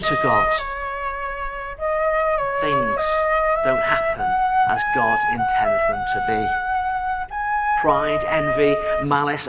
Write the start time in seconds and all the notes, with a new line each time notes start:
0.02 D#5
0.58 C#5
1.78 D#5
2.37 C#5
2.96 D#5
3.56 E5
4.16 F#5
4.75 G#5
5.36 F#5
5.64 E5
5.92 F#5
7.30 G#5
7.86 D#5